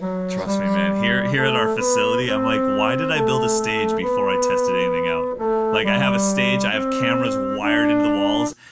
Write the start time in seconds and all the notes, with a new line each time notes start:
0.00 F#3
0.45 G3
1.36 A3
1.77 B3
2.26 C4
3.13 A3
4.01 B3
5.38 A3
5.82 G3
6.71 C4
7.61 D4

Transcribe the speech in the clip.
Trust me, man. Here, here at our facility, I'm like, why did I build a stage before I tested anything out? Like, I have a stage, I have cameras wired into the walls,